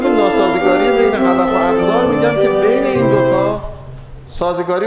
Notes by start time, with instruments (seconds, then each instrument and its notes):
0.00 tuba D4, saxophone F4, violin A4 F5
0.29 tuba C4, saxophone E4
0.59 tuba B3, saxophone D4, violin G4
0.85 tuba G3, saxophone B3
1.16 saxophone C4, tuba C4, violin E5
1.45 tuba A3, violin A4
1.75 tuba F3, violin D5
2.05 tuba D3
2.34 tuba G3, saxophone B3, violin G4
2.94 tuba C3, saxophone E4, violin C5